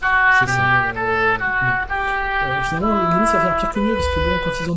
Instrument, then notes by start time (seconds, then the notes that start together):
oboe
0.01 F#4
0.46 G4
0.95 A4
1.38 F#4
1.88 G4
2.80 E4
3.74 B4